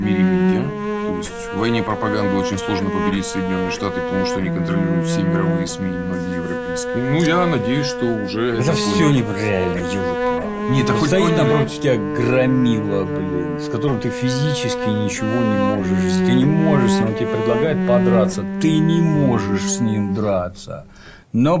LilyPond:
\new Staff \with { instrumentName = "cello" } { \time 4/4 \tempo 4 = 95 fis4 gis4 ais4 b4 | ais8 gis8 ais4 b4 e4~ | e4 b2.~ | b4. gis4 ais4 b8~ |
b8 gis4 a4 d4.~ | d2 b2 | c'4 fis4 g4 a4 | fis4 g2. | }